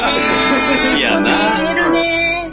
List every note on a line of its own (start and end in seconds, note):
0.00 0.50 A2
0.00 1.01 C4
0.00 0.77 E4
0.00 1.02 A4
0.50 1.01 A3
0.77 1.00 F#4
1.00 1.52 G3
1.00 1.54 D4
1.00 2.03 G4
1.00 1.54 B4
1.52 1.78 F#3
1.52 2.03 E4
1.52 2.03 C#5
1.81 2.03 E3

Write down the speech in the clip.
い。いやな入れるね。